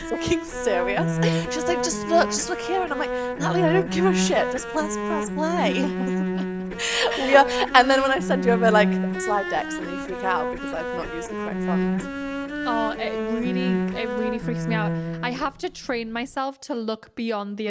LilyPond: \new Staff \with { instrumentName = "cello" } { \time 4/4 \tempo 4 = 125 e'4 b4 e4 b4 | gis4 ais4 b4 e4 | fis4 b8 ais8 gis4 fis4~ | fis2 ais4 b4 |
cis'4 fis2 fis'8 f'8 | dis'8 cis'8 b4 cis'8 b8 ais8 gis8 | fis4 cis'4 d'4 a4 | fis4 b4 e2 | }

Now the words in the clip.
fucking serious?" She's like, "Just look, just look here," and I'm like, "Natalie, I don't give a shit. Just press, press play." are, and then when I send you over like slide decks, and then you freak out because I've not used the correct font. Oh, it really, it really freaks me out. I have to train myself to look beyond the Mhm.